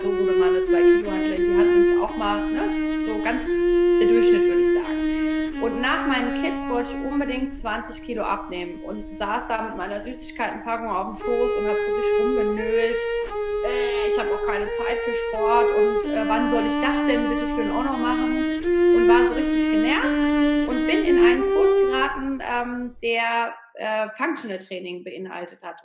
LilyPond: \new Staff \with { instrumentName = "viola" } { \time 4/4 \tempo 4 = 87 fis'4 f'8 dis'8 f'4 dis'4~ | dis'4 f'2 dis'4 | cis'2. dis'4~ | dis'1~ |
dis'16 gis'2 ais'4 gis'8.~ | gis'4~ gis'16 ais'4 gis'4 d'8.~ | d'2 dis'4 f'4 | dis'4 d'4 dis'8 f'8 g'4 | }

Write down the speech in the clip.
so, wo du mal eine 2 Kilo Handel in die Hand nimmst, auch mal, ne, so ganz der Durchschnitt, würde ich sagen. Und nach meinen Kids wollte ich unbedingt 20 Kilo abnehmen und saß da mit meiner Süßigkeitenpackung auf dem Schoß und habe so richtig rumgenölt. Äh, ich habe auch keine Zeit für Sport und äh, wann soll ich das denn bitte schön auch noch machen? Und war so richtig genervt und bin in einen Kurs geraten, ähm, der äh, Functional Training beinhaltet hat.